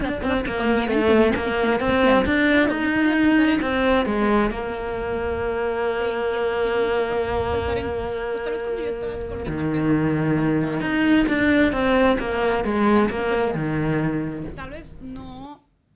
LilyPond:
\new Staff \with { instrumentName = "cello" } { \time 4/4 \tempo 4 = 133 d'8 c'8 ais4 a4 ais4 | c'4 d'4 dis'2 | c'4 gis4 ais2~ | ais1~ |
ais1~ | ais4 dis2. | dis'4 d'4 c'4 ais4 | gis4 ais4 dis2 | }